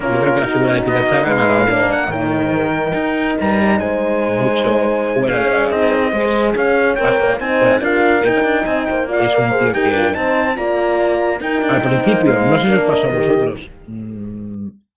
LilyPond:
<<
  \new Staff \with { instrumentName = "trumpet" } { \time 4/4 \tempo 4 = 142 ais'2 dis''4 f''4~ | f''8 fis''8 g''2. | ais''4 gis''2.~ | gis''8 f''4 dis''2 f''8~ |
f''8 g''4 gis''4 f''4 g''8~ | g''8 gis''8 g''8 f''4. g''4 | a''4 ais''2 g''4~ | g''4 f''4. dis''4. | }
  \new Staff \with { instrumentName = "horn" } { \time 4/4 f'4 fis'2 b'4 | ais'1~ | ais'4 c''2.~ | c''8 gis'2 c''4 cis''8~ |
cis''4. c''4 ais'4.~ | ais'8 dis''8 c''8 d''4 c''8 ais'4 | c''4 d''2 ais'4 | c''2 ais'2 | }
  \new Staff \with { instrumentName = "horn" } { \time 4/4 cis'4 dis'2. | d'4 dis'2.~ | dis'1~ | dis'8 cis'4 dis'4 gis'4.~ |
gis'8 ais'4 dis'4 f'4 dis'8~ | dis'4. f'8 ais'8 gis'8 g'8 f'8 | dis'4 f'2 dis'4~ | dis'2 d'4 g'4 | }
  \new Staff \with { instrumentName = "cello" } { \time 4/4 ais4 dis'8 cis'8 b8 ais8 gis4 | ais4 dis2 dis'4 | g4 gis2.~ | gis8 cis'4 c'4 gis4 cis'8~ |
cis'8 c'8 ais8 c'4 d'4 dis'8 | d'8 c'8 ais2 dis'8 d'8 | c'4 ais2 dis'8 d'8 | c'8 ais8 gis4 ais4 dis4 | }
>>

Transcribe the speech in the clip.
Yo creo que la figura de Peter Sagan ha dado, ha dado eh, mucho fuera de, la, de lo que es eh, bajo, fuera de la bicicleta. Es un tío que, al principio, no sé si os pasó a vosotros, mmm,